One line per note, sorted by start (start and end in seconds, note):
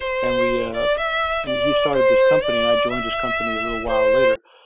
0.00 0.71 C5
0.73 0.97 D5
0.97 1.45 E5
1.46 1.93 D5
1.93 2.41 C5
2.41 2.89 D5
2.89 3.86 E5
3.88 4.35 C5